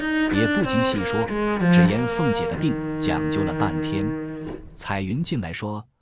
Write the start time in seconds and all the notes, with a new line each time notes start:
0.00 D#4
0.33 D4
0.64 C4
0.96 A#3
1.29 G#3
1.60 F3
1.89 A#3
2.57 D#3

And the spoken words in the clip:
也不及细说，只言凤姐的病，讲究了半天。彩云进来说